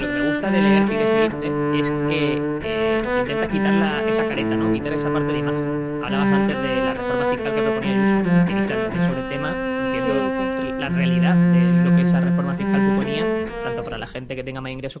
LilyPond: \new Staff \with { instrumentName = "cello" } { \time 4/4 \tempo 4 = 138 d'4 g4 a4 d4~ | d2 a4 b8 a8 | g4 a4 a,4 d4~ | d2 g4 c'4 |
b4 a4 g4 f8 g8 | a8 f8 c'2.~ | c'4 f2.~ | f4 g4 a4 ais4 | }